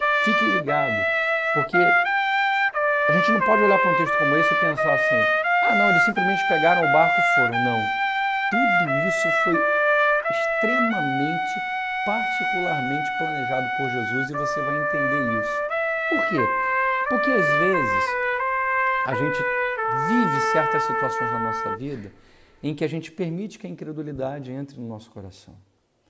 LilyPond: \new Staff \with { instrumentName = "trumpet" } { \time 4/4 \tempo 4 = 88 d''4 e''4. f''8 g''4 | d''4 c''4 d''4 dis''4 | f''4 g''4 f''4 g''4~ | g''8 f''8 e''4 d''4 e''4 |
fis''1~ | fis''4 d''2 e''4 | c''4 d''4 c''8 b'8 c''4 | b'4 a'2. | }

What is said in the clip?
fique ligado, porque a gente não pode olhar para um texto como esse e pensar assim: ah, não, eles simplesmente pegaram o barco e foram. Não. Tudo isso foi extremamente, particularmente planejado por Jesus e você vai entender isso. Por quê? Porque às vezes a gente vive certas situações na nossa vida em que a gente permite que a incredulidade entre no nosso coração.